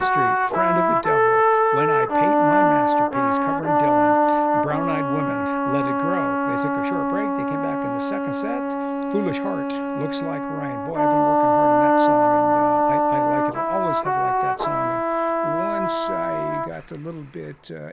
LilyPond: \new Staff \with { instrumentName = "trombone" } { \time 4/4 \tempo 4 = 115 fis'4 e'4 a'2 | d'2 cis'4 d'4~ | d'4 cis'2.~ | cis'1~ |
cis'1~ | cis'4 d'2.~ | d'2 e'4 fis'4 | e'1 | }